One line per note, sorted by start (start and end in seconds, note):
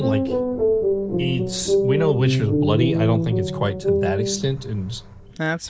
0.00 0.27 C4
0.30 0.57 B3
0.58 0.81 A3
0.81 1.08 G3
1.11 1.37 F3
1.37 1.64 F#3
1.67 2.17 G3
2.17 2.45 C3
2.48 2.74 D3
2.74 3.29 E3
3.30 3.83 F#3
3.83 4.37 G3